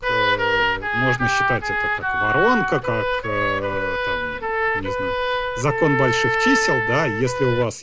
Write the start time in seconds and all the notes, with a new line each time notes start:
0.02 B4
0.38 A#4
0.81 G#4
1.19 G4
1.61 G#4
2.01 F#4
2.83 B4
3.23 C#5
3.61 B4
4.41 A4
4.84 B4
5.66 A4
7.24 B4